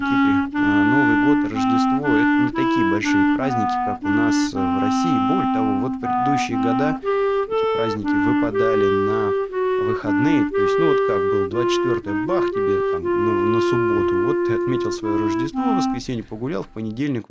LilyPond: \new Staff \with { instrumentName = "clarinet" } { \time 4/4 \tempo 4 = 120 cis'4 d'2 c'4 | d'4 e'4 d'8. c'16 b4 | d'4 c'2. | b4 c'4 g'4 a'4 |
d'4 g'2 fis'4 | d'4 g'2 f'4 | dis'8 f'8 g'4 f'2~ | f'2 e'4 c'4 | }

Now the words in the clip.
Кипре э, Новый год, Рождество– это не такие большие праздники, как у нас э, в России. Более того, вот в предыдущие года эти праздники выпадали на выходные, то есть, ну вот как был, 24 бах тебе там на, на субботу, вот ты отметил свое Рождество, в воскресенье погулял, в понедельник